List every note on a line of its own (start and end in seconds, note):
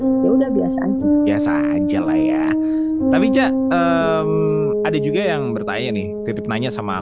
0.00 1.00 C4
1.00 1.99 D4
1.99 2.99 D#4
3.00 3.99 C4
3.99 6.99 G#3